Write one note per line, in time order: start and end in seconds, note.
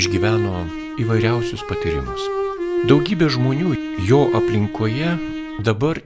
0.01 0.51 F4
0.51 1.01 D#4
1.01 1.52 F4
1.57 2.05 G#4
2.05 2.57 G4
2.57 3.08 F4
3.10 4.07 D#4
4.07 4.59 F4
4.60 5.62 D#4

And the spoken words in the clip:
išgyveno įvairiausius patyrimus. Daugybė žmonių jo aplinkoje dabar